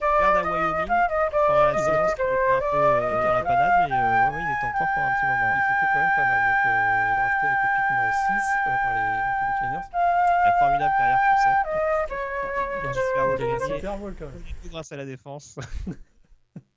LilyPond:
\new Staff \with { instrumentName = "flute" } { \time 4/4 \tempo 4 = 139 d''4 dis''4 f''8 dis''8 d''4 | dis''4 c''4 d''4 dis''4 | f''4 g''4 gis''4 g''4~ | g''1~ |
g''1~ | g''2. f''4~ | f''4 g''2 dis''4 | cis''2 c''4 ais'8 c''16 cis''16 | }